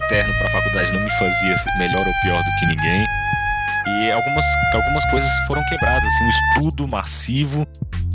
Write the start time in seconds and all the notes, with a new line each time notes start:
0.00 D#5
1.07 F5
1.65 G5
2.76 G#5
3.84 F5
5.51 F#5
5.78 G#5
6.05 A5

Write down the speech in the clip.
terno para a faculdade não me fazia melhor ou pior do que ninguém. E algumas, algumas coisas foram quebradas, assim, um estudo massivo.